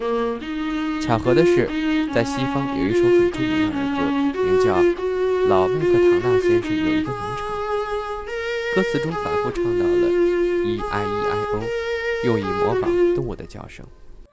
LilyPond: \new Staff \with { instrumentName = "viola" } { \time 4/4 \tempo 4 = 145 ais4 dis'2 f'4 | dis'4 cis'2 f'4 | dis'4 cis'4. fis'4 f'8 | fis'2 f'4 fis'8 f'8 |
dis'4 gis'2. | ais'2 gis'4 f'4~ | f'2 gis'2 | ais'2 gis'8. fis'16 f'4 | }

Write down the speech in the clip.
巧合的是，在西方有一首很著名的儿歌，名叫《老麦克唐纳先生有一个农场》，歌词中反复唱到了 E I E I O，用以模仿动物的叫声。